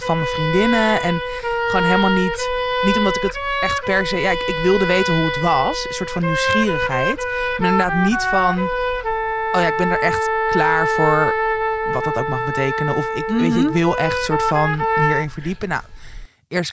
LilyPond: \new Staff \with { instrumentName = "oboe" } { \time 4/4 \tempo 4 = 126 b'2. ais'4~ | ais'4 b'2 cis''4 | b'1~ | b'4 c''4 b'8 c''8 b'4 |
a'8 g'8 fis'4 b'4 a'4~ | a'1~ | a'1~ | a'4 b'4 a'8 gis'8 a'4 | }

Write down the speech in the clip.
van mijn vriendinnen. En gewoon helemaal niet, niet omdat ik het echt per se, ja, ik, ik wilde weten hoe het was. Een soort van nieuwsgierigheid. Maar inderdaad niet van, oh ja, ik ben er echt klaar voor, wat dat ook mag betekenen. Of ik, weet je, Mhm. ik wil echt soort van hierin verdiepen. Nou, eerste